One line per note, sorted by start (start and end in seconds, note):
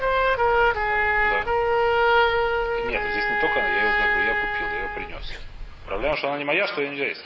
0.00 0.37 C5
0.37 0.74 A#4
0.74 1.45 G#4
1.45 2.92 A#4
2.93 5.12 G#4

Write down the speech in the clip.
Да. Нет, здесь не только она, я его как бы я купил, я ее принес. Проблема, что она не моя, что я не есть.